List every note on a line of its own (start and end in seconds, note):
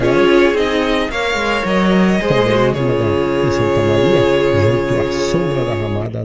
0.00 0.53 C#4
0.00 0.55 F4
0.00 1.09 G#4
0.00 0.56 C#5
0.53 1.08 C4
0.53 1.10 D#4
0.53 1.10 D#5
1.10 1.34 A#3
1.10 2.20 A#4
1.10 2.20 C#5
1.10 1.65 F5
1.34 1.62 G#3
1.65 2.20 F#3
1.65 2.73 D#5
2.20 2.75 G#3
2.20 2.47 G#4
2.20 2.72 C5
2.49 2.76 F#4
2.72 6.06 C#3
2.72 6.06 F4
2.72 6.03 G#4
2.72 6.04 C#5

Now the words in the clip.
ela também uma da de Santa Maria, junto à Sombra da Ramada,